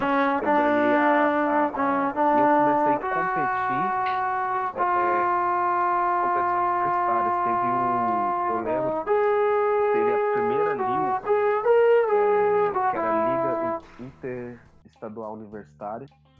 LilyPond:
\new Staff \with { instrumentName = "trombone" } { \time 4/4 \tempo 4 = 139 cis'4 d'2. | cis'4 d'2 fis'4~ | fis'2. f'4~ | f'1~ |
f'1 | dis'4 gis'2.~ | gis'4 fis'4 gis'4 ais'4 | gis'4. fis'8 e'2 | }